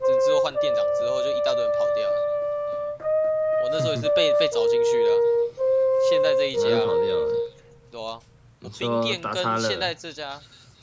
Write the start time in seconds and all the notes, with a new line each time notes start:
0.00 C5
0.54 D5
3.01 D#5
4.02 D5
4.52 A#4
5.57 C5
6.53 A#4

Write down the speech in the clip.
只之后换店长之后，就一大堆人跑掉了。我那时候也是被 被找进去的啊。现在这一家，跑掉了。对啊，我冰店跟现在这家，